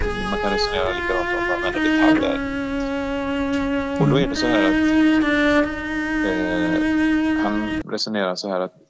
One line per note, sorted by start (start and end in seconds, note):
0.01 0.86 G#4
0.86 1.73 F4
1.73 2.16 D#4
2.18 4.35 C#4
4.35 5.22 D#4
5.22 5.64 D4
5.64 7.81 D#4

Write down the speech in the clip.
Man kan resonera likadant om menar detalj där. Och då mm. är det så här att Eh, han resonerar så här att